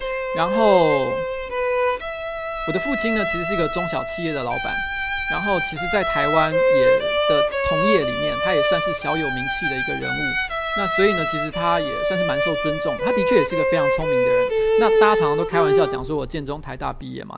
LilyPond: \new Staff \with { instrumentName = "violin" } { \time 4/4 \tempo 4 = 120 c''2. b'4 | e''1~ | e''4 g''2~ g''8 f''8 | e''4 c''4 d''4 cis''4 |
d''2 g''2 | fis''4 e''2 d''4~ | d''2 b'4 c''4 | b'4 a'2 g'4 | }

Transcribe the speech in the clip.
然后，我的父亲呢，其实是一个中小企业的老板。然后其实在台湾也的同业里面，他也算是小有名气的一个人物。那所以呢，其实他也算是蛮受尊重。他的确也是个非常聪明的人。那大家常常都开玩笑讲说，我建中台大毕业嘛。